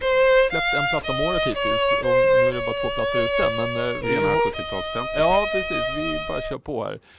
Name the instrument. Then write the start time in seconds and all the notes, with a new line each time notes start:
violin
0.01 C5
0.50 F5
1.03 D#5
1.54 C#5
2.03 C5
2.52 C#5
4.02 A#4
4.53 D#5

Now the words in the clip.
släppt en platta om året hittills. Och nu är det bara två plattor ute. Men, eh, Rena har- 70-talstempo. Ja, precis. Vi bara kör på här.